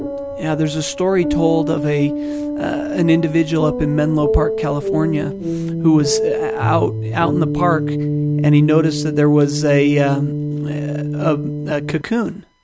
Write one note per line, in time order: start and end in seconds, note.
0.00 1.20 C#4
1.21 3.01 D4
3.01 3.58 C#4
3.58 4.18 B3
4.21 4.81 A3
4.81 5.40 G3
5.40 6.00 E3
6.01 6.59 A3
6.59 7.19 A2
7.21 12.01 D3